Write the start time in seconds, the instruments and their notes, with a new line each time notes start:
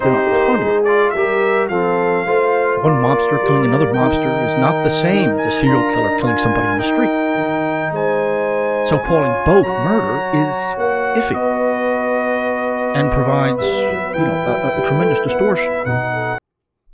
0.00 tuba C4, trombone D#4, horn G4, trumpet C5
0.31 tuba A#3
0.54 tuba G#3, horn G#4
0.84 trombone F4, trumpet D5
1.10 tuba G3, horn A#4, trumpet E5
1.16 trombone G4
1.68 tuba F3, trombone C4, horn A4, trumpet F5
2.25 tuba A3, trombone F4, horn C5
2.82 tuba A#3, horn A#4, trumpet D5
3.41 tuba G3
3.67 trombone A#3
3.93 tuba D#3, trombone D#4, trumpet G5
5.10 tuba D#4
5.36 trumpet G#5
5.64 tuba D4, trombone F4, trumpet A#5
5.93 trombone D#4
6.20 trombone F4, trumpet G#5
6.78 trombone D#4, tuba D#4, trumpet G5
7.34 tuba D#3
7.91 tuba G#3, horn C5, trumpet G#5
9.05 tuba C#4, trombone F4, horn C#5
9.62 tuba F#3, trombone F#4, trumpet A#5
10.77 tuba A#3, trumpet F#5
11.33 tuba B3, horn B4, trumpet D#5
13.57 tuba G3, trombone B3, trumpet E5
13.89 tuba F#3
14.13 tuba E3, trombone E4, trumpet G5
14.44 tuba F#3
14.75 tuba G3
14.98 tuba A3
15.27 tuba B3, trumpet F#5
15.57 trumpet E5
15.85 tuba B2, trombone D#4, trumpet F#5
16.12 horn A4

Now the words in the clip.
they're not toddlers. One mobster killing another mobster is not the same as a serial killer killing somebody in the street. So calling both murder is iffy and provides, you know, a, a tremendous distortion.